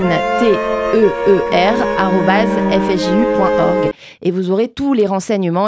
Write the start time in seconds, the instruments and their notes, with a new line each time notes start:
0.00 cello A3 F4, saxophone C5, violin F5
0.51 violin D#5
0.97 cello A#3, saxophone A#4, violin C#5
1.49 cello G#3
1.96 cello G3 D#4
2.94 cello G#3, saxophone G#4, violin C5